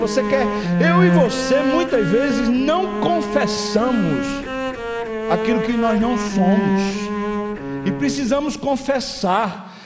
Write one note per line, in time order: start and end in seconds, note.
0.00 0.63 G#3
0.63 1.26 F3
1.26 1.89 C4
1.89 2.52 C#4
2.56 3.78 G#3
3.78 4.42 C#4
4.46 4.74 C4
4.74 5.06 A#3
5.06 5.69 A3
5.69 6.01 A#3
6.01 6.31 G#3
6.31 6.92 G3
6.92 7.56 G#3
7.58 8.21 C#3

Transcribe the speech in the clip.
você quer. Eu e você muitas vezes não confessamos aquilo que nós não somos, e precisamos confessar: